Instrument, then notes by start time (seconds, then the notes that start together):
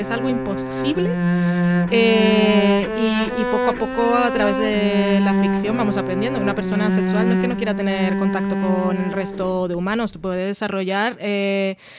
cello
0.00 C3
0.94 F3
1.89 G3
2.86 A3
3.28 B3
3.78 C4
4.74 G3
5.63 C3
6.56 F#3
7.52 G3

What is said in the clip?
es algo imposible eh, y, poco a poco, a través de la ficción, vamos aprendiendo. Una persona sexual no es que no quiera tener contacto con el resto de humanos, puede desarrollar eh,